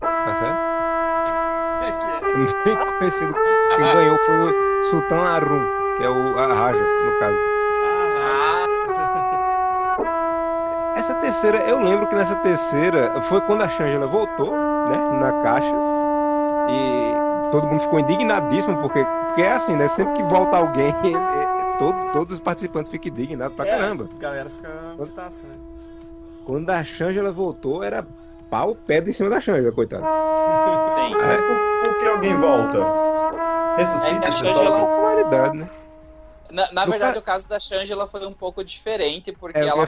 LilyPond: \new Staff \with { instrumentName = "trombone" } { \time 4/4 \tempo 4 = 54 e'2 g'4 a'4 | g'2 gis'2 | fis'4 e'2.~ | e'4 d'2.~ |
d'4 e'4 d'8 e'8 fis'4 | e'1~ | e'2. dis'4 | gis'4 cis'8 dis'8 e'4 dis'4 | }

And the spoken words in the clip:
tá certo? É que é. Bem conhecido. Quem ganhou foi o Sultan Aru, que é o a Raja, no caso. Ah, Ah, Essa terceira, eu lembro que nessa terceira foi quando a Shangela voltou, né, na caixa. E todo mundo ficou indignadíssimo, porque, porque é assim, né? Sempre que volta alguém, ele, é- todo, todos os participantes ficam indignados pra É, caramba. A galera fica putaça, né? Quando a Shangela voltou, era pau pedra em cima da Shangela, coitado. Sim. Mas por, por que alguém volta? É Ressuscita que a. Shangela- Popularidade, né? Na, na verdade, ca- o caso da Shangela foi um pouco diferente, porque É, ela